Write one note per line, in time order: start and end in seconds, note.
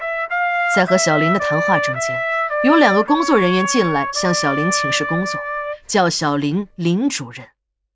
0.00 0.28 E5
0.30 0.85 F5
0.86 1.39 E5
1.39 1.94 D5
1.94 2.49 E5
2.49 3.04 D5
3.07 4.14 C#5
4.14 5.79 D5